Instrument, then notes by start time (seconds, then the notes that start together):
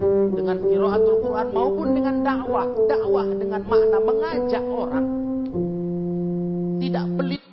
tuba
0.00 G3
0.30 F#3
0.61 G3
0.92 A3
1.22 B3
1.51 G3
1.83 C4
2.46 B3
2.74 A3
3.04 G3
3.69 A3
4.31 B3
4.91 C4
5.53 F3